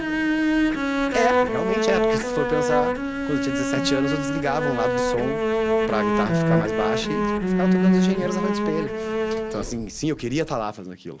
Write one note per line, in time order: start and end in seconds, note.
0.00 0.74 D#4
0.74 1.11 C#4
1.11 1.46 B3
1.46 2.21 A3
2.21 2.95 B3
2.95 4.43 C#4
4.43 5.18 B3
5.20 5.90 A3
5.90 6.27 G#3
6.28 6.65 E3
6.66 7.03 A3
7.04 7.41 G#3
7.41 8.14 F#3
8.14 8.87 G#3
8.87 9.61 A3